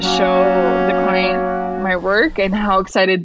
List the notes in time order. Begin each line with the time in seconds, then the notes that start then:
0.00 F#3 A#3 C#4 F#4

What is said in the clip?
show the client my work and how excited